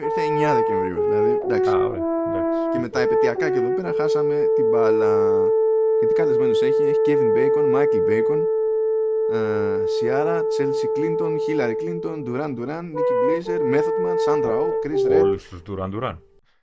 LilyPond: \new Staff \with { instrumentName = "horn" } { \time 4/4 \tempo 4 = 125 a'2 gis'4 fis'4 | e'2 a'4 fis'4 | a'1~ | a'1~ |
a'1~ | a'1~ | a'2. b'4 | a'2. g'4 | }